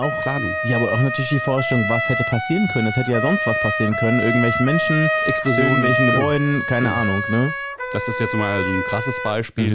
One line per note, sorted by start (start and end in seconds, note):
0.01 1.56 D#5
1.56 2.32 E5
2.32 3.10 F#5
3.12 3.90 D#5
3.91 4.65 E5
4.65 5.43 D#5
5.44 5.83 E5
5.83 6.20 D#5
6.20 7.76 C#5
7.79 9.34 B4